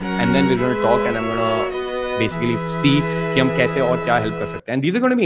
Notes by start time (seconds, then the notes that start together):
0.00 F#3 C#4 A#4 F#5
0.56 G#3 G#4 B4 E5
1.13 A#3 F#4 C#5
1.70 B3 B4 D#5
2.30 E3 G#4 E5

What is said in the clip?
And then we're going to talk and I'm going to basically see कि हम कैसे और क्या हेल्प कर सकते हैं these are be